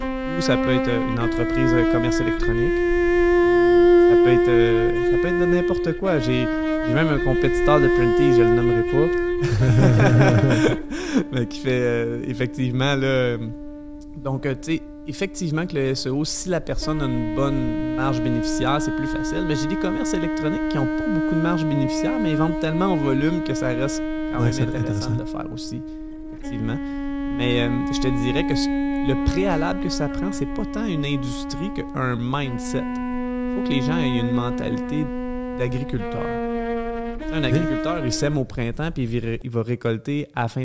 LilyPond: \new Staff \with { instrumentName = "viola" } { \time 4/4 \tempo 4 = 50 c'4 e'4 f'2~ | f'4 dis'4 f'2 | dis'4 d'2.~ | d'2 dis'2~ |
dis'1~ | dis'2 cis'2~ | cis'2. b4~ | b2 ais4 dis'4 | }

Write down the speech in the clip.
Ou ça peut être euh, une entreprise de commerce électronique. Hum, Ça peut être, euh, ça peut être de n'importe quoi. J'ai, j'ai même un compétiteur de printing, je le nommerai pas, mais qui fait euh, effectivement là. Donc, euh, tu sais, effectivement que le SEO, si la personne a une bonne marge bénéficiaire, c'est plus facile. Mais j'ai des commerces électroniques qui n'ont pas beaucoup de marge bénéficiaire, mais ils vendent tellement en volume que ça reste quand Ouais, même intéressant, intéressant. de le faire aussi, effectivement. Mais euh, je te dirais que ce- le préalable que ça prend, c'est pas tant une industrie qu'un mindset. Il faut que les gens aient une mentalité d'agriculteur. Un agriculteur, il sème au printemps puis il va, il va récolter à la fin